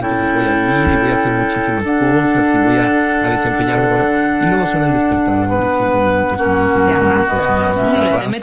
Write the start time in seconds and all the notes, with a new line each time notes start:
0.00 C#4 E4 A4 G5
1.83 D4 F#5
3.66 D3
4.57 D4
5.48 B3 B4
6.36 A#3 C#4 F#4
7.27 B3 D#5
7.74 C#4 E5